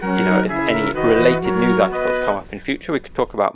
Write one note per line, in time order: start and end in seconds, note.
0.00 0.48 F#3
0.00 0.24 C#4
0.00 0.47 A#4
0.00 0.47 F#5
0.25 0.48 D#4
0.47 0.94 C#3
0.47 0.92 E4
0.47 0.71 G#4
0.47 0.95 E5
0.72 0.94 A#4
0.92 1.17 D#3
0.92 2.34 F#4
0.92 1.41 B4
0.92 1.42 D#5
1.18 1.41 E3
1.41 1.88 F#3
1.41 1.90 A#4
1.41 1.91 C#5
1.88 2.35 B3
1.88 2.38 B4
1.88 2.38 D#5